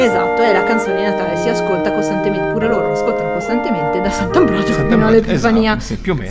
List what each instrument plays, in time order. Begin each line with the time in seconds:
0.00 tuba A#3, trombone D4, horn A#4, trumpet F5
0.43 tuba G#3
0.85 tuba G3, trombone D#4, trumpet G5
1.31 tuba F3, horn G#4
1.71 tuba D#3, horn A#4
2.17 horn G4
2.59 tuba G#3, horn C5, trumpet F5
3.43 tuba A#3, trombone D4, horn A#4
4.29 tuba D#3, trombone G4, trumpet D#5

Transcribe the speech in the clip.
Esatto, è la canzone di Natale, si ascolta costantemente, pure loro la ascoltano costantemente da Sant'Ambrogio fino all'Epifania. esatto, sì, più o meno.